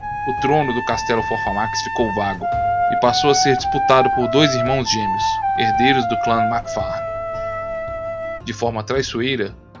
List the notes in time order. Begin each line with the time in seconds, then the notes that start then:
0.00 G#5
0.59 A5
2.40 F5
3.00 F#5
3.62 G5
4.20 E5
4.84 A5
5.42 G5
6.01 F5
6.63 E5